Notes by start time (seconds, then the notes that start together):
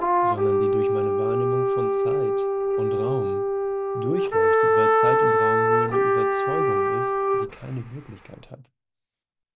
0.00 F4
0.37 G4
4.31 A4
5.91 G4